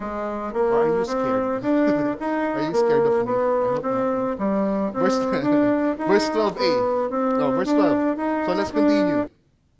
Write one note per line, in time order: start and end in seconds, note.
0.00 0.53 G#3
0.53 1.07 A#3
1.07 1.61 C4
1.62 2.16 D4
2.20 2.71 D#4
2.71 3.25 A#3
3.25 3.80 B3
3.82 4.36 C4
4.38 4.92 G3
4.93 5.41 C4
5.41 5.96 D4
5.98 6.52 D#4
6.56 7.10 B3
7.10 7.64 C4
7.64 8.16 D4
8.16 8.71 D#4
8.72 9.27 D4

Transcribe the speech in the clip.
Or are you scared? are you scared of me? I hope not, no? Verse, verse 12a. Oh, verse 12. So let's continue.